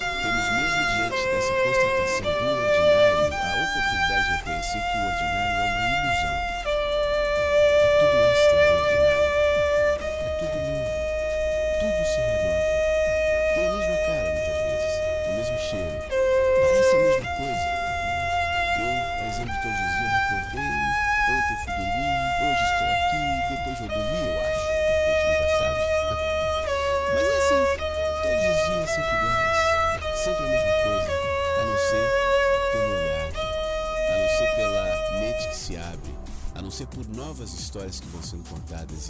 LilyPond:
\new Staff \with { instrumentName = "violin" } { \time 4/4 \tempo 4 = 54 f''4 c''4 d''4 g''4 | f''2 d''2~ | d''4 dis''2.~ | dis''2~ dis''8 c''4 f''8~ |
f''4. g''4 gis''4 f''8~ | f''4. dis''2~ dis''8 | cis''4 dis''4 e''4 dis''4 | cis''2 dis''2 | }